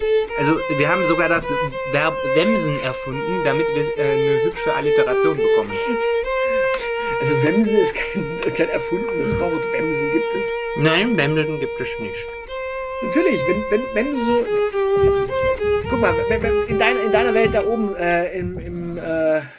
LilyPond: \new Staff \with { instrumentName = "violin" } { \time 4/4 \tempo 4 = 106 a'8 ais'8 c''4. b'8 c''4~ | c''4. ais'4. a'4 | ais'8 a'8 g'8 a'8 ais'4 c''4 | ais'4. a'8 ais'2~ |
ais'1~ | ais'2 c''2~ | c''4 ais'8 gis'8 g'4 c''8 gis'8 | ais'4 gis'8 g'2~ g'8 | }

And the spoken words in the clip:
Also wir haben sogar das Verb Wemsen erfunden, damit wir äh, eine hübsche Alliteration bekommen. Also Wemsen ist kein, kein erfundenes Wort. Wemsen gibt es. Nein, Wemsen gibt es nicht. Natürlich, wenn, wenn, wenn du so. Guck mal, wenn, wenn, in, deiner, in deiner Welt da oben äh, im, im, äh,